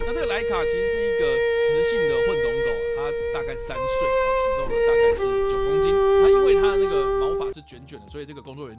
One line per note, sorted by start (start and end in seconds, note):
0.00 3.73 A#4
3.74 4.67 C5
4.70 5.16 A#4
5.18 7.52 G4